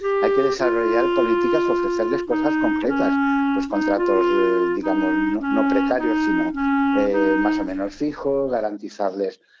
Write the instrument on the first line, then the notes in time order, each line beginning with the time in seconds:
clarinet
0.00 G4
0.58 F4
2.26 D#4
2.85 C#4
3.69 D#4
3.96 F4
4.79 D#4
5.39 C#4
5.96 D#4
6.52 C#4
7.09 D#4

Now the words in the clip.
hay que desarrollar políticas, ofrecerles cosas concretas, pues contratos, eh, digamos, no, precarios, sino eh, más o menos fijos, garantizarles,